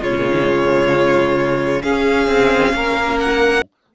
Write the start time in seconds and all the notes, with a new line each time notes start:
0.00 C#3 G#3 F4 C#5
1.82 C#4 G#4 F5
2.27 C4
2.73 A#3 A#4
3.20 F#5